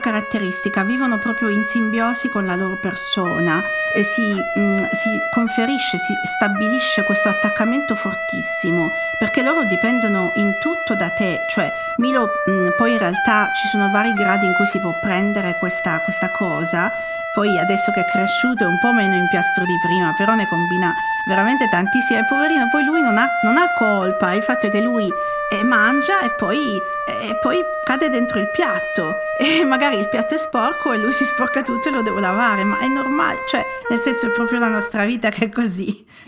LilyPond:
\new Staff \with { instrumentName = "trumpet" } { \time 4/4 \tempo 4 = 55 cis''2. dis''4 | e''4 fis''4 dis''4 e''4~ | e''2. d''4 | g''4 f''8 e''2~ e''8 |
f''4 g''4 a''2 | g''4 f''4 dis''4 d''4~ | d''4 dis''2. | d''4 c''2 ais'4 | }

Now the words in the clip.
caratteristica, vivono proprio in simbiosi con la loro persona, e si, mh, mm, si, conferisce, si stabilisce questo attaccamento fortissimo, perché loro dipendono in tutto da te, cioè Milo mh, mm, poi in realtà ci sono vari gradi in cui si può prendere questa, questa cosa poi adesso che è cresciuto è un po' meno impiastro di prima, però ne combina veramente tantissime. Poverino, poi lui non ha, non ha colpa, il fatto è che lui eh, mangia e poi, eh, poi, cade dentro il piatto e magari il piatto è sporco e lui si sporca tutto e lo devo lavare, ma è normale, cioè nel senso è proprio la nostra vita che è così.